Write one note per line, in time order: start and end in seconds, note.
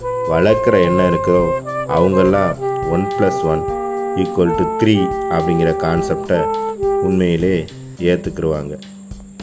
0.00 0.46 B4
0.46 1.62 C5
1.63 1.86 D5
1.86 2.09 B4
2.09 2.31 C5
2.31 2.54 D5
2.56 4.42 G4
4.42 4.88 A4
4.89 6.28 G4
6.31 6.75 A4
6.75 7.22 G4